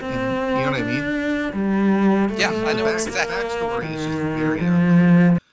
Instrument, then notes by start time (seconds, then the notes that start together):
cello
0.00 C4
0.75 D4
1.53 G3
2.29 A3
3.09 A#3
3.81 D#3
4.60 F3